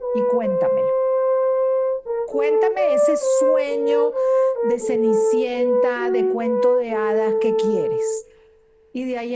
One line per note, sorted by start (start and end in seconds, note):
0.00 0.42 B4
0.42 2.02 C5
2.05 2.28 A#4
2.31 2.75 A4
2.75 3.20 D5
3.20 3.66 C5
3.67 4.12 A#4
4.13 4.55 C5
4.55 4.78 A#4
4.80 5.49 A4
5.50 5.95 B4
5.95 6.39 F#4
6.39 6.84 B4
6.88 8.25 A4